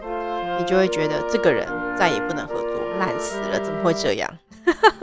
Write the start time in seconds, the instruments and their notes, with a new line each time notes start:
0.00 bassoon A3, clarinet F4, oboe C5, flute F5
0.41 bassoon F3
0.82 bassoon A#3, oboe A#4, flute D5
1.64 bassoon A#2, clarinet D4, oboe F4, flute A#4
2.47 bassoon A#3, clarinet F4, oboe A#4, flute D5
2.88 bassoon A3
3.29 bassoon G3, clarinet G4, flute E5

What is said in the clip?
你就会觉得这个人再也不能合作，烂死了，怎么会这样？